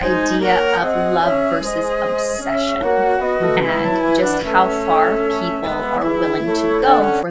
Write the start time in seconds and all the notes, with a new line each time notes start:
0.00 G#3 D#4 C5 G#5
0.39 A#3 A#4 C#5 F#5
0.79 C4 G#4 D#5
1.20 C#4 C#5 E5
1.60 G#3 C5 D#5
2.38 C#4 C#5
2.45 E5
2.82 A#3 F#4 F#5
3.18 B3 B4 D#5
3.41 A3
3.62 G#3 E4 E5
3.82 F#3 A5
4.00 E3 G#5
4.21 D4 F#5
4.42 A3 C#4 E5
4.83 A4
5.63 G#3 B3 B4
6.01 E3 E4 G#4
6.43 A3 A4 C#5
6.82 D3 D4 F#5
7.03 C#4